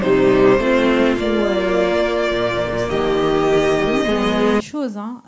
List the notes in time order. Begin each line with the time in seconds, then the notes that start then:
0.00 C3 G3 D#4 C5
0.59 A3 C4 F4
1.16 A#3 D5
2.31 A#2
2.89 D#3 G4 D#5
4.06 G#3 B3 G#4